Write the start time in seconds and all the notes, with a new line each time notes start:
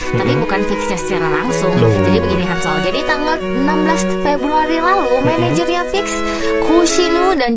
0.00 B3 D#4 F#4 B4
0.22 A#3
0.45 G#3 G#4
0.70 A#4
0.97 D#3 F#4 B4
1.43 E3 G#4 C#5
1.93 F#3 F#4 A#4
2.15 G#3 B4
2.41 A#3 C#5 F#5
2.66 F#3
2.90 B3 D#5
3.14 B4
3.38 F#3 A#4 C#5
4.35 B3 B4 D#5
5.92 G#3 E4 E5
6.39 A3 A4 C#5
6.64 B3 D#5
6.88 C#4 G#4 E5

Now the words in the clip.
tapi bukan fixnya secara langsung. Loh. Jadi begini Hansol. Jadi tanggal 16 Februari lalu, manajernya fix Kushinu dan